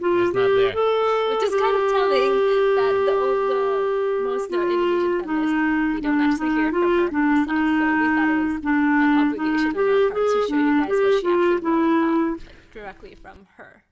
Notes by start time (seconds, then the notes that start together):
0.00 F4
0.32 G4
0.73 A4
1.49 G4
4.49 F4
5.24 D#4
6.00 D4
6.37 D#4
6.71 F4
7.10 D4
7.46 D#4
8.62 D4
9.35 D#4
9.74 G4
10.11 G#4
10.48 D4
10.86 G4
11.22 F4
11.61 E4